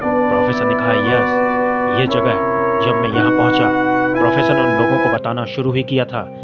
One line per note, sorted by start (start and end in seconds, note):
0.00 2.06 B3
0.00 0.51 D4
0.00 2.07 B4
0.00 2.07 D5
0.51 1.03 E4
1.05 2.07 F#4
2.06 3.10 C#4
2.06 3.10 E4
2.06 3.10 A#4
2.06 3.12 C#5
3.12 4.13 D#4
3.12 4.12 F#4
3.12 5.16 B4
3.12 4.15 F#5
4.12 5.16 E4
4.12 5.16 G#5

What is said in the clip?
प्रोफेसर ने कहा यस ये जगह जब मैं यहाँ पहुँचा, प्रोफेसर ने उन लोगों को बताना शुरू ही किया था